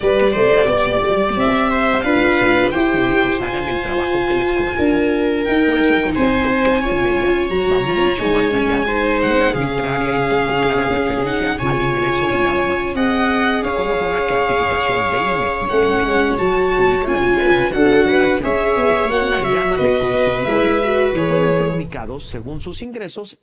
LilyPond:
<<
  \new Staff \with { instrumentName = "violin" } { \time 4/4 \tempo 4 = 88 d''2 e''4 f''4 | g''4 gis''2. | g''4 gis''2 ais''4 | gis''4. fis''8 f''2~ |
f''8 fis''8 gis''2 fis''4 | f''2. fis''4 | a''4 gis''4 fis''4 e''4 | fis''8 e''8 dis''4 e''4 cis''4 | }
  \new Staff \with { instrumentName = "viola" } { \time 4/4 b'8 c''8 d''4. c''8 b'4 | c''2. ais'4~ | ais'4 c''4 cis''2~ | cis''4 c''4 gis'2~ |
gis'4 cis''2 dis''4 | cis''1~ | cis''4. b'8 a'8 b'8 cis''4~ | cis''4 b'2. | }
  \new Staff \with { instrumentName = "viola" } { \time 4/4 g'2. f'4 | g'4 f'2. | dis'2 f'4 fis'8 f'8 | dis'8 cis'8 dis'4 cis'2~ |
cis'8 dis'8 f'2 gis'4~ | gis'2. cis'4 | fis'4 f'4 fis'4 gis'4 | fis'2 e'8 fis'8 gis'4 | }
  \new Staff \with { instrumentName = "tuba" } { \time 4/4 g8 a8 b8 g8 c'4 d'4 | e'4 f'2 d'4 | dis'4 c'4 cis'4 fis4 | gis2 cis2 |
cis'4 cis4 cis'4 c'4 | cis'2. a8 gis8 | fis4 cis'4 d'4 cis'8 b8 | ais8 fis8 b4 gis4 e4 | }
>>